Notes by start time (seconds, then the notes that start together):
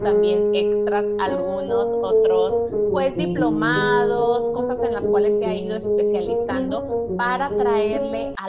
0.00 G#3
1.27 C#4
1.68 A#3
2.08 A3
2.49 A#3
2.71 G#3
2.89 F#3
3.16 F3
3.34 D#3
3.74 G#3
4.18 A#3
4.56 B3
4.77 A#3
5.02 G#3
5.43 F#3
5.82 G#3
6.26 A#3
6.49 C4
6.69 C#4
6.88 A#3
7.07 F#3
7.49 G#3
7.92 C#4